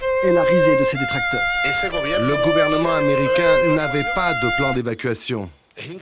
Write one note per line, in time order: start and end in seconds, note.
0.00 0.94 C5
0.94 1.89 F5
1.91 2.84 D5
2.84 3.79 C5
3.80 4.75 F5